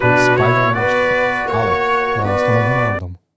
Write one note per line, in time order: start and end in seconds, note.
0.00 0.75 B2
0.00 0.39 D4
0.00 0.74 F#4
0.00 0.36 B4
0.36 0.73 E4
0.36 0.74 C#5
0.73 1.46 B3
0.73 2.98 F#4
0.73 1.48 B4
0.73 1.49 D5
1.46 2.21 A#3
1.46 2.23 C#5
1.46 2.25 C#5
2.24 2.99 B3
2.24 2.99 B4
2.24 2.99 D5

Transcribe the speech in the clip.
Spider-Man 4. Ale uh, s Tomom Homalandom.